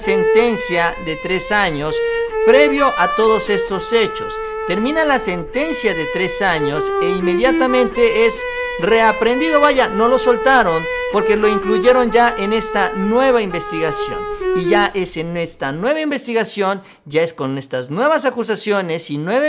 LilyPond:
\new Staff \with { instrumentName = "viola" } { \time 4/4 \tempo 4 = 129 a'4 b'4 c''2 | ais'4 a'4 d''4 c''8 ais'8 | a'1 | b'2 a'8 g'4 f'8 |
e'8 g'8 c''4 b'4 c''4 | b'4 a'2 b'4 | a'8 g'8 fis'8 gis'8 a'2~ | a'4 gis'2 fis'8 f'8 | }